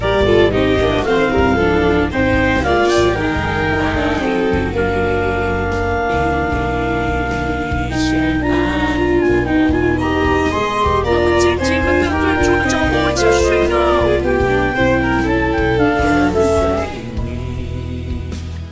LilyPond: <<
  \new Staff \with { instrumentName = "clarinet" } { \time 4/4 \tempo 4 = 114 d''4 dis''4 f''2 | g''4 f''8 g''2~ g''8~ | g''4 f''2.~ | f''2. g''4 |
ais''4. gis''8 g''8 gis''8 ais''4 | c'''4 ais''4 gis''4 g''4~ | g''4 f''8 dis''8 d''4 g''4~ | g''4 a''8 g''8 f''4 e''4 | }
  \new Staff \with { instrumentName = "violin" } { \time 4/4 ais'8 a'8 g'4 c''8 ais'8 a'4 | c''4 d''4 ais'2 | a'4 ais'2.~ | ais'1~ |
ais'2. dis''4~ | dis''4 d''4 c''4 ais'4 | dis''8 d''8 c''4 ais'8. gis'16 g'4 | c''8 ais'8 a'2. | }
  \new Staff \with { instrumentName = "viola" } { \time 4/4 g'8 f'8 dis'8 d'8 c'4 d'4 | dis'4 f'4 dis'2~ | dis'4 d'2.~ | d'2. dis'4 |
f'8 dis'8 f'4 dis'8 f'8 g'4 | gis'8 g'8 f'4 dis'8 f'8 g'8 f'8 | dis'4 f'2~ f'8 d'8 | e'2 d'4 cis'4 | }
  \new Staff \with { instrumentName = "tuba" } { \time 4/4 g4 c'8 ais8 a8 g8 f4 | c'4 ais4 dis4 dis'8 d'8 | c'4 ais2.~ | ais2. dis'4 |
d'2 dis'2 | gis4 ais4 c'8 d'8 dis'8 d'8 | c'8 ais8 a4 ais4 b4 | c'4 cis'4 d'4 a4 | }
>>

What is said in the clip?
我渴慕更深爱你，因你先爱我。让我们紧紧的跟随主的脚步，一起来宣告。跟随你